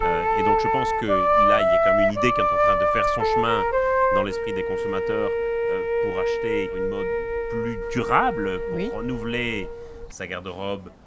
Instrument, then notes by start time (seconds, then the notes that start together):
flute
0.00 A4
1.07 D5
1.58 E5
2.15 D5
3.19 A4
3.46 A#4
3.72 C5
4.24 A#4